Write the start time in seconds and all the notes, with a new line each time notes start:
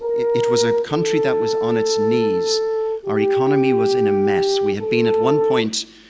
0.00 A#4
0.89 A4
3.03 G4
4.79 A4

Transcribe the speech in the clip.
it was a country that was on its knees. Our economy was in a mess. We had been at one point,